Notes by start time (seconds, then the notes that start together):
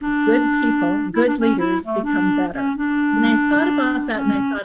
0.01 D4
1.13 E4
1.26 D4
1.37 C#4
1.58 E4
1.84 A3
2.03 D4
2.53 C#4
2.76 D4
4.13 C#4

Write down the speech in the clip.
good people, good leaders become better. And I thought about that and I thought